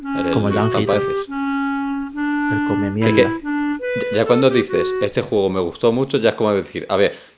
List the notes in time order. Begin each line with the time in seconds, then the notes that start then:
0.00 C#4
0.47 F#4
0.83 G4
1.27 C#4
2.13 D4
2.97 E4
3.40 D4
3.79 B4
4.23 A4
4.47 G4
4.65 F#4